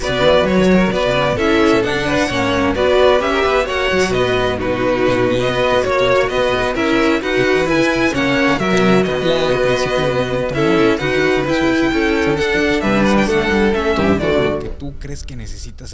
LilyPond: <<
  \new Staff \with { instrumentName = "violin" } { \time 4/4 \tempo 4 = 131 d''4 cis''4 d''4 e''4 | fis''2 d''4 e''4 | fis''4 dis''4 b'4.~ b'16 dis''16~ | dis''8. cis''4 dis''4 e''4 fis''16~ |
fis''8. gis''4 fis''4 e''4 dis''16~ | dis''2. e''4 | fis''4 g''2 fis''4 | e''8 fis''16 g''16 fis''4 e''4 d''4 | }
  \new Staff \with { instrumentName = "violin" } { \time 4/4 b'4. ais'8 b'4 a'4~ | a'8 b'8 cis''4 b'4~ b'16 ais'16 b'8 | cis''4 b'4 fis'4.~ fis'16 b'16~ | b'8. cis''4 b'4 ais'4 b'16~ |
b'4.~ b'16 cis''4 ais'4 b'16~ | b'2. a'4 | b'2 a'2 | b'4 a'4. g'8 fis'4 | }
  \new Staff \with { instrumentName = "viola" } { \time 4/4 fis'2. e'4 | d'4 cis'4 fis'4 g'4 | fis'2 dis'4.~ dis'16 fis'16~ | fis'2~ fis'8. e'4 fis'16~ |
fis'8. e'4 cis'4 fis'4~ fis'16~ | fis'2. e'4 | fis'4 e'2 d'4~ | d'2 cis'4 a4 | }
  \new Staff \with { instrumentName = "cello" } { \time 4/4 b4 fis4 b4 cis'4 | d'4 ais4 b4 cis'8 b8 | ais8 fis8 b4 b,2 | b8. ais4 b4 cis'4 dis'16~ |
dis'8. e'4 ais4 fis4 b16~ | b2. cis'4 | dis'4 e'4 cis'4 d'4 | g4 a8 g8 a8 g,8 d4 | }
>>